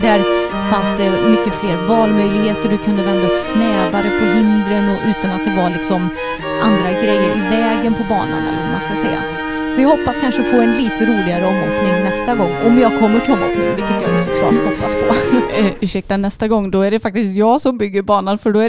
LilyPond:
<<
  \new Staff \with { instrumentName = "violin" } { \time 4/4 \tempo 4 = 122 d''4 dis''4 d''4 dis''4~ | dis''2 d''4 dis''4 | f''4 g''2.~ | g''8 gis''8 ais''4 gis''2 |
g''1 | ais''4 gis''4 g''4 gis''4~ | gis''4 f''2. | dis''8 cis''8 c''8 cis''8 c''4 ais'8 c''16 cis''16 | }
  \new Staff \with { instrumentName = "violin" } { \time 4/4 ais'1~ | ais'2.~ ais'8 a'8 | ais'1~ | ais'8 b'8 cis''4 c''4 ais'4~ |
ais'1~ | ais'2. c''4~ | c''4 gis'2 cis''8 c''8 | ais'8 gis'8 g'4 gis'2 | }
  \new Staff \with { instrumentName = "viola" } { \time 4/4 f'4 g'4 f'4 g'4~ | g'2 f'4 dis'4 | f'4 dis'2.~ | dis'4 g'4 dis'4 d'4 |
dis'1 | f'8 dis'8 f'4 dis'2~ | dis'4 cis'4. dis'8 f'4 | ais4 dis'2 f'8 cis'8 | }
  \new Staff \with { instrumentName = "cello" } { \time 4/4 ais4 g4 ais4 dis4~ | dis2 ais4 c'4 | d'4 dis'2.~ | dis'4 dis4 gis4 ais4 |
dis2. dis'4 | d'2 dis'4 gis4~ | gis4 cis4 cis'8 c'8 ais8 gis8 | g8 f8 dis4 gis8 ais8 cis'8 ais8 | }
>>